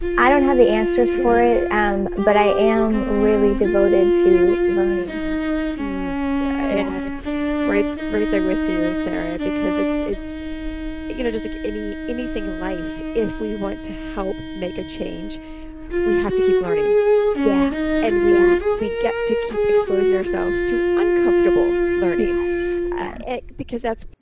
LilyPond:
\new Staff \with { instrumentName = "viola" } { \time 4/4 \tempo 4 = 83 f'2. g'4 | c'4 f'2 dis'4 | cis'2 d'4 dis'4~ | dis'4 d'4 dis'2~ |
dis'1~ | dis'2 f'8 fis'8 gis'4 | cis'8 dis'8 f'8. gis'16 ais'4 gis'8 fis'8 | f'1 | }